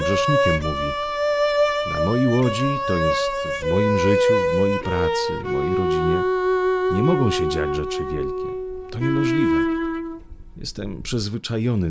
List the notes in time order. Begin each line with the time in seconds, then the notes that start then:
0.00 C#5
0.62 D5
2.43 C#5
3.61 B4
4.83 A#4
5.42 F#4
8.99 E4